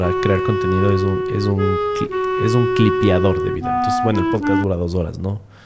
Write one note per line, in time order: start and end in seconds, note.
0.00 1.55 F#4
1.55 2.07 G#4
2.08 3.60 F#4
3.60 4.11 B3
4.11 4.37 E4
4.39 4.64 D4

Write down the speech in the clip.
crear contenido es un, es, un, es un clipeador de video. Entonces, bueno, el podcast dura dos horas, ¿no?